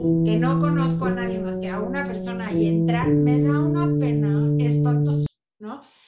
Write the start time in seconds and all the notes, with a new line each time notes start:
0.00 E3
1.02 F#3
2.50 E3
3.02 D3